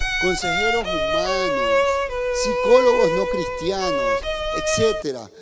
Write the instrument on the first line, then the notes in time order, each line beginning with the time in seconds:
violin
0.00 F#5
0.41 F5
0.84 D#5
1.25 C#5
2.08 B4
3.79 C#5
4.22 D#5